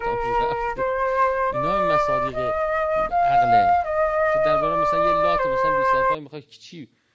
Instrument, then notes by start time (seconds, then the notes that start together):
flute
0.00 A#4
0.77 C5
1.52 D5
2.33 D#5
3.09 F5
3.84 D#5
4.61 D5
5.38 C5